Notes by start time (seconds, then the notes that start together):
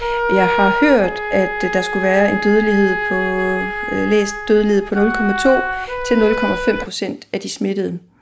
0.00 A#4
0.99 G#4
4.92 F#4
5.87 B4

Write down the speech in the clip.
Jeg har hørt, at der skulle være en dødelighed på, øh, læst dødelighed på 0,2 til 0,5 procent af de smittede.